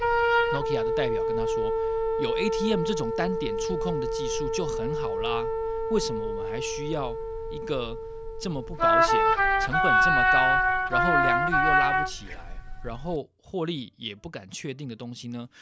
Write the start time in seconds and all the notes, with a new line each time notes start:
0.00 A#4
0.59 A4
8.79 E4
9.07 A4
9.36 G4
9.71 F#4
10.90 F4
11.50 F#4